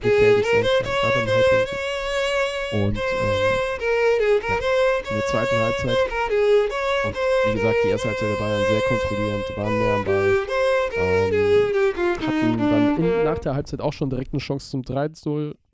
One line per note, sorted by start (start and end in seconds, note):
0.02 0.43 G#4
0.43 0.62 A#4
0.62 0.83 C5
0.84 1.26 C#5
1.26 1.65 C5
1.65 2.91 C#5
2.95 3.79 C5
3.79 4.19 A#4
4.19 4.40 G#4
4.41 4.60 A#4
4.60 5.02 C5
5.04 5.87 C#5
5.87 6.08 C5
6.09 6.29 A#4
6.29 6.70 G#4
6.70 7.12 C#5
7.14 7.55 C5
7.55 7.96 A#4
7.96 9.63 C5
9.63 10.05 B4
10.06 10.48 G4
10.48 10.90 C5
10.90 11.31 A#4
11.31 11.73 G#4
11.73 11.94 G4
11.96 12.17 F4
12.20 12.58 D#4
12.58 13.00 D4
13.00 13.42 A#3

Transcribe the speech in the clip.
gefährlich sein kann, gerade im Halbdenken. Und ähm, ja, in der zweiten Halbzeit und wie gesagt, die erste Halbzeit der Bayern sehr kontrollierend, waren mehr am Ball, ähm, hatten dann in, nach der Halbzeit auch schon direkt eine Chance zum 3-0,